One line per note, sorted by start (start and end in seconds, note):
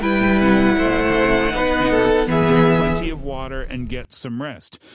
0.00 0.75 G3
0.00 1.51 E4
0.00 0.75 B4
0.00 0.39 G5
0.40 2.28 F#5
0.78 1.53 A3
0.78 1.53 C5
1.53 2.27 B3
1.53 2.26 D#4
1.53 1.90 B4
1.90 2.28 A4
2.26 3.02 E3
2.26 3.01 B3
2.26 3.05 G#4
2.26 3.05 E5